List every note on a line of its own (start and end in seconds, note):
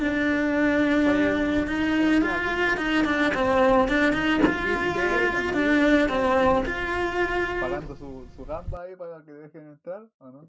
0.00 1.67 D4
1.67 2.21 D#4
2.21 2.77 F4
2.77 3.05 D#4
3.05 3.32 D4
3.34 3.88 C4
3.88 4.12 D4
4.12 4.40 D#4
4.45 5.53 F4
5.53 6.08 D4
6.08 6.64 C4
6.65 7.77 F4